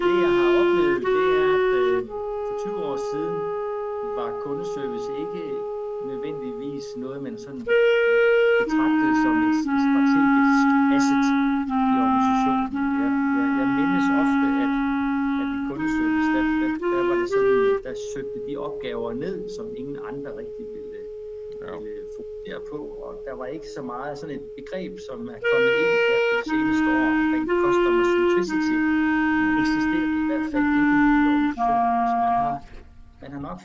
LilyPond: \new Staff \with { instrumentName = "clarinet" } { \time 4/4 \tempo 4 = 59 f'4 fis'4 gis'2~ | gis'2.~ gis'8 ais'8~ | ais'8 dis'4 cis'2 c'8~ | c'8 cis'2. dis'8~ |
dis'8 f'8 g'8 gis'2~ gis'8~ | gis'1~ | gis'4 ais'4 dis'4 f'4 | dis'2 d'4 ais4 | }